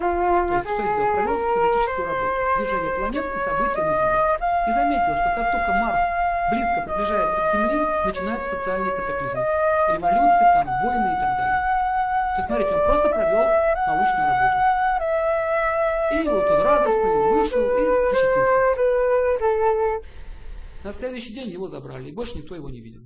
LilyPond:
\new Staff \with { instrumentName = "flute" } { \time 4/4 \tempo 4 = 96 f'4 gis'4 ais'4 c''4~ | c''4 cis''4 dis''4 f''4~ | f''2. dis''4~ | dis''4 cis''2 dis''4 |
f''4 fis''2. | d''4 e''4 fis''2 | e''2 d''4 a'4 | b'4 c''4 b'4 a'4 | }